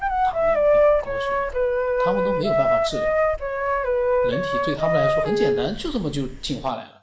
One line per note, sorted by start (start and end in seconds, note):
0.00 0.08 G5
0.08 0.32 F#5
0.33 0.55 E5
0.55 1.01 D5
1.05 1.51 C#5
1.53 2.42 B4
2.42 2.89 E5
2.90 3.36 D#5
3.39 3.84 C#5
3.84 4.30 B4
4.31 4.77 C#5
4.77 5.24 D#5
5.24 5.70 G#4